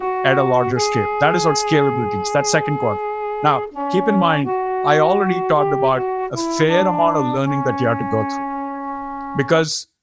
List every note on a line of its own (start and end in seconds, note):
0.00 0.73 F#4
0.73 3.69 G#4
3.71 4.43 C#4
4.43 5.54 F#4
5.54 5.91 G4
5.93 6.30 F#4
6.30 6.65 E4
6.65 7.39 D4
7.40 9.63 C#4